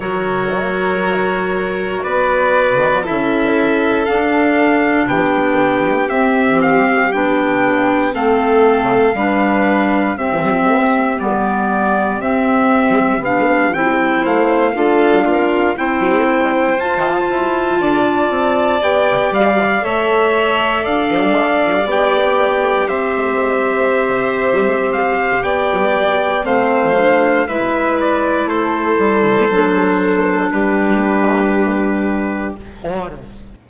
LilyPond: <<
  \new Staff \with { instrumentName = "trumpet" } { \time 4/4 \tempo 4 = 59 cis''2 d''4 e''4 | f''4 g''4 e''8 f''8 g''4 | f''2 e''4 d''4 | e''4 f''8 g''8 f''4. g''8~ |
g''8 a''2 g''8 f''8 e''8~ | e''8 f''4 g''4 e''4.~ | e''8 f''8 g''4 f''4 e''8 d''8 | c''2 b'2 | }
  \new Staff \with { instrumentName = "violin" } { \time 4/4 ais'2 b'4 a'4~ | a'4 g'2. | a'4 b'4 g'2~ | g'2 c''8 a'8 f'8 c''8~ |
c''4. d''2 cis''8~ | cis''8 d''2 c''4.~ | c''4 d''4 c''4 b'4 | a'2 g'2 | }
  \new Staff \with { instrumentName = "clarinet" } { \time 4/4 fis'2. e'4 | d'2 c'4 d'4 | c'4 d'4 c'4 b4 | c'4 d'8 e'4 f'8 ais'8 e'8~ |
e'8 f'2 g'4 a'8~ | a'4. g'2~ g'8~ | g'2 c'8 d'8 e'4~ | e'4 d'2. | }
  \new Staff \with { instrumentName = "bassoon" } { \time 4/4 fis2 b4 cis'4 | d'4 b4 c'4 b4 | a4 g4 c'4 g4 | c'4 b8 c'8 a8 d'4 c'8~ |
c'8 f'8 e'8 d'8 c'8 b8 g8 a8~ | a8 d'4 b4 c'4.~ | c'4 b4 a4 gis4 | a8 g8 fis4 g2 | }
>>